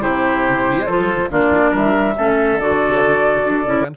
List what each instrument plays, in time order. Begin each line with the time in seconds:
0.00 bassoon C3, clarinet E4, oboe G4, flute C5
0.86 bassoon F3, clarinet F4, oboe A4
1.29 bassoon A#3, clarinet D4, oboe F4, flute D5
1.71 bassoon G3, oboe A#4, flute E5
2.16 bassoon A3, clarinet C#4, oboe A4
2.59 bassoon D3, clarinet F#4, flute D5
3.44 bassoon D4
3.65 bassoon C#4, clarinet E4